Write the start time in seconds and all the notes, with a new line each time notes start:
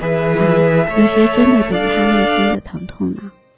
0.00 E3 G#4 B4 E5
0.85 A3 A4 C#5
1.71 D4 D5 F5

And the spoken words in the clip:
然而，有谁真的懂她内心的疼痛呢？